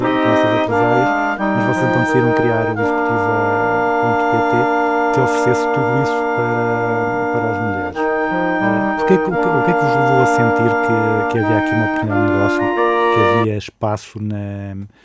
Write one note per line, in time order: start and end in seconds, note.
0.00 0.66 C4
0.00 0.69 D#4
0.00 0.68 G4
0.00 0.69 D#5
0.66 1.01 A#3
0.66 1.36 D4
0.66 12.75 A#4
0.66 1.37 F5
1.03 1.37 G#3
1.36 1.72 G3
1.36 2.74 D#4
1.36 2.75 G5
1.73 2.05 F3
2.05 2.74 D#3
2.75 7.93 A#3
2.75 7.93 D4
2.75 7.92 F5
7.93 8.27 D#3
7.93 9.31 D#4
7.93 9.30 G5
8.30 8.59 F3
8.59 8.94 G3
8.96 9.30 D#3
9.30 11.38 A#3
9.30 11.38 D4
9.30 11.34 F5
11.34 12.07 D#4
11.34 12.03 G5
12.07 12.75 D4
12.07 13.44 F4
12.07 12.58 F5
12.58 13.44 A#5
12.75 13.44 A#3
12.75 13.44 D5